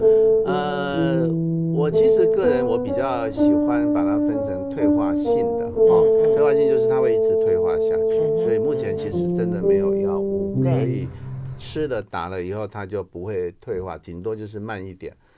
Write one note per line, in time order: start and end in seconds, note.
0.00 0.45 A3
0.45 0.93 F#3
0.93 1.89 E3
1.92 2.40 A3
2.42 2.86 B3
2.86 3.34 C#4
3.37 4.31 D4
4.31 4.79 C#4
4.79 5.25 D4
5.25 5.73 A#3
5.75 9.11 A3
9.12 9.60 F3
9.61 10.54 G3
10.54 11.02 C3